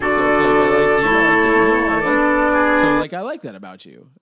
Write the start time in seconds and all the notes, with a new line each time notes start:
0.00 D3 F#4 A4 D5
1.02 A3 E4 C#5
2.00 B3 D4 D5
2.53 G#4